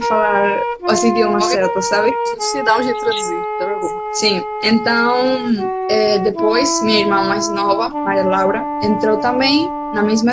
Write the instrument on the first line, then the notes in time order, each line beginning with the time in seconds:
saxophone
0.00 A#4
0.79 F4
1.59 A#4
2.36 G#4
5.53 F#4
6.31 E4
7.88 D4